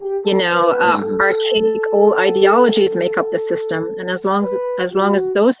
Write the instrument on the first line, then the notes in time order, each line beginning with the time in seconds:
horn
0.00 G4
0.23 A4
0.50 B4
0.99 A4
4.40 B4
4.91 F#4